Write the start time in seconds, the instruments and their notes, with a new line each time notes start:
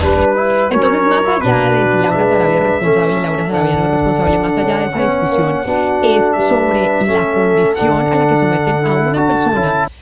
0.00 tuba G3, trombone D4, horn B4, trumpet B4
0.35 trombone E4
0.70 tuba F#3, trombone C#4, horn A#4, trumpet C#5
1.23 trombone E4
1.40 tuba B2, trombone D4, horn F#4, trumpet B4
2.10 tuba G#3, horn B4, trumpet E5
2.81 tuba A3, trombone C#4, horn A4
3.50 tuba D3, trombone D4, trumpet F#5
4.25 tuba D4
4.61 tuba C#4
4.95 tuba B3, trombone C#4, horn C#5
5.29 tuba A#3
5.65 tuba B3, trombone D4, horn F#4
6.00 tuba A3
6.32 tuba G3, trumpet E5
6.38 horn B4
7.06 tuba A3, trombone C#4, horn A4
7.75 tuba D3, trombone D4, trumpet F#5
8.82 trombone E4
9.15 tuba D4, trombone F#4, trumpet A5
9.55 tuba C#4, trombone E4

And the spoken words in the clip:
Entonces, más allá de si Laura Sarabia es responsable, Laura Sarabia no es responsable, más allá de esa discusión, es sobre la condición a la que someten a una persona